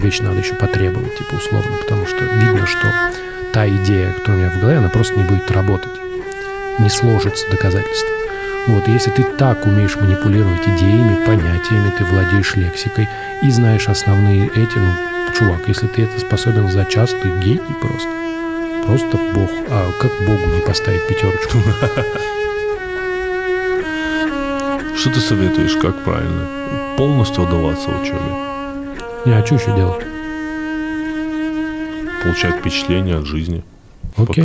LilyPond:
\new Staff \with { instrumentName = "cello" } { \time 4/4 \tempo 4 = 58 fis'4 gis'4 fis'8 f'8 fis'4~ | fis'2 g'4 a'4 | g'4 d'4 e'4 f'4 | g'2 f'4 fis'4~ |
fis'4 e'2 gis'4 | a'8. gis'4~ gis'16 fis'4 dis'8 cis'8 | dis'4 cis'2. | ais4 dis'2 f'8 cis'8 | }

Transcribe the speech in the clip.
вещь надо еще потребовать, типа условно, потому что видно, что та идея, которая у меня в голове, она просто не будет работать. Не сложится доказательство. Вот, если ты так умеешь манипулировать идеями, понятиями, ты владеешь лексикой и знаешь основные эти, ну, чувак, если ты это способен за час, ты гений просто. Просто бог. А как богу не поставить пятерочку? Что ты советуешь, как правильно? Полностью отдаваться учебе? Не, а что еще делать? Получать впечатление от жизни, Окей.